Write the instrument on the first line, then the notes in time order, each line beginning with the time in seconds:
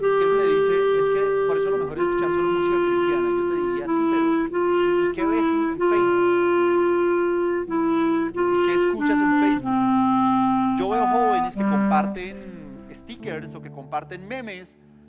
clarinet
0.00 G4
1.96 F4
3.84 E4
4.50 F4
5.15 E4
5.77 F4
7.66 E4
8.34 F4
8.96 D4
9.61 C4
10.86 B3
11.52 G3